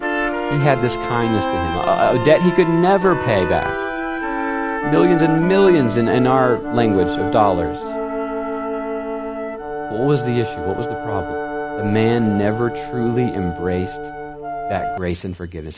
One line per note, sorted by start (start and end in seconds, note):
0.00 0.58 D4
0.00 1.18 F4
0.00 0.31 A4
0.00 1.19 F5
0.31 0.58 A#4
0.58 1.18 A3
0.58 2.98 C5
1.18 1.78 C4
1.18 1.78 E4
1.18 1.80 G5
1.78 2.38 F3
1.78 2.98 F4
1.78 3.59 A5
2.41 2.99 E4
2.98 3.59 D#4
2.98 3.58 F#4
2.98 4.20 B4
3.59 4.20 E4
3.59 3.91 G4
3.59 4.79 G5
3.92 4.80 E4
4.20 4.79 C#4
4.20 5.40 A4
4.79 5.39 D4
4.79 5.99 D4
4.79 5.39 F#5
5.39 5.99 G3
5.39 6.01 B4
5.39 6.59 E5
5.99 6.60 A3
5.99 6.59 C#4
5.99 14.97 A4
6.59 7.78 D3
6.59 7.79 D4
6.59 7.82 F#5
7.78 9.58 A3
7.78 9.60 C#4
7.78 9.57 E5
9.57 14.97 D3
9.57 14.97 D4
9.57 14.37 F#5
14.41 14.97 F5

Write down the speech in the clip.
He had this kindness to him, a, a debt he could never pay back. Millions and millions in, in our language of dollars. What was the issue? What was the problem? The man never truly embraced that grace and forgiveness.